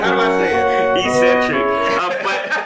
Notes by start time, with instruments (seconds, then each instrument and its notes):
0.00 tuba F#3, trombone C#4, horn A#4, trumpet F#5
0.50 tuba A#3, trombone F#4, horn C#5
1.02 tuba B3, horn B4, trumpet D#5
1.51 tuba C#4, trombone E4, horn G#4, trumpet C#5
1.77 horn A#4